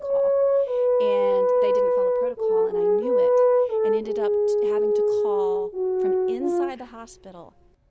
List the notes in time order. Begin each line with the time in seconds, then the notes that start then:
0.00 C#5
0.66 B4
2.37 A4
2.70 G#4
3.02 B4
3.69 A4
4.04 G#4
5.72 F#4
6.40 F4